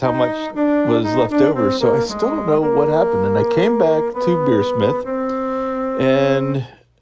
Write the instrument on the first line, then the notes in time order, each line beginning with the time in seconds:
bassoon
0.02 D#4
0.54 D4
1.03 D#4
1.30 D4
1.54 C4
1.80 A#3
2.08 G#3
2.60 A#3
4.13 B3
5.03 C4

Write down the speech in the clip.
how much was left over. So I still don't know what happened. And I came back to Beersmith and